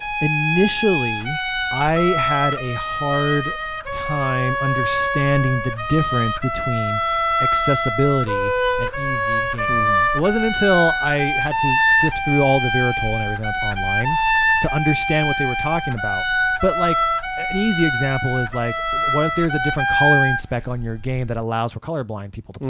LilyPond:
\new Staff \with { instrumentName = "oboe" } { \time 4/4 \tempo 4 = 94 gis''2 fis''4 e''4 | dis''2 cis''2~ | cis''4 dis''4 e''2~ | e''4 b'4 cis''4 d''4 |
fis''4. g''8 a''4 g''4~ | g''4 fis''8 g''8 a''4 g''4~ | g''4 fis''4 e''4 fis''4~ | fis''4 e''4. fis''8 g''4 | }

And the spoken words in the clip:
initially I had a hard time understanding the difference between accessibility and easy game. Mhm. It wasn't until I had to sift through all the Viritol and everything that's online to understand what they were talking about. But like an easy example is like what if there's a different coloring spec on your game that allows for colorblind people to play?